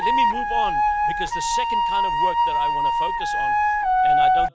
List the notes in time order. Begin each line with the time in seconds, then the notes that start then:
0.00 A#5
0.32 G#5
1.30 A#5
3.19 G#5
3.83 F#5